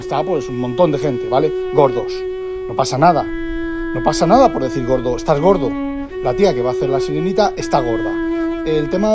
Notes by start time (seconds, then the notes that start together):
0.00 F#4
3.04 E4
5.32 C#4
6.10 F#4
7.58 E4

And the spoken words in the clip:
está, pues, un montón de gente, ¿vale? Gordos. No pasa nada. No pasa nada por decir gordo. Estás gordo. La tía que va a hacer la sirenita está gorda. El tema